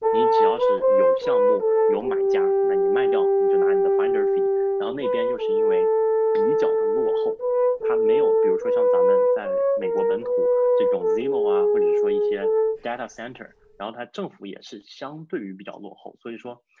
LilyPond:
\new Staff \with { instrumentName = "horn" } { \time 4/4 \tempo 4 = 150 a'4. b'8 c''4 b'4 | a'4 g'2.~ | g'1~ | g'8 b'4 a'2~ a'8~ |
a'2~ a'8 b'4 a'8~ | a'4. b'2 cis''8~ | cis''8 ais'4 b'2 a'8 | gis'2. a'4 | }